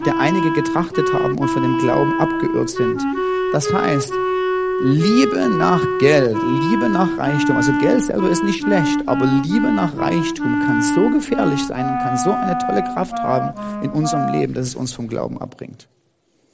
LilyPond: \new Staff \with { instrumentName = "clarinet" } { \time 4/4 \tempo 4 = 133 e'2 fis'4 e'4~ | e'2 fis'8 cis'8 fis'4 | gis'4 fis'2 gis'4 | fis'2 e'2 |
d'2 e'4 d'4 | cis'4 d'4 e'4 d'4~ | d'4 cis'4 b2~ | b4 ais4 gis4 ais4 | }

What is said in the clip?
der einige getrachtet haben und von dem Glauben abgeirrt sind. Das heißt, Liebe nach Geld, Liebe nach Reichtum, also Geld selber ist nicht schlecht, aber Liebe nach Reichtum kann so gefährlich sein und kann so eine tolle Kraft haben in unserem Leben, dass es uns vom Glauben abbringt.